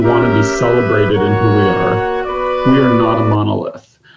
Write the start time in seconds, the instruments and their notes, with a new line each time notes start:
0.00 bassoon C#4, clarinet G4, oboe A#4, flute E5
0.58 bassoon B3, oboe B4
1.12 bassoon A#3, clarinet F#4, oboe C#5, flute F#5
2.23 bassoon B3, oboe B4, flute D5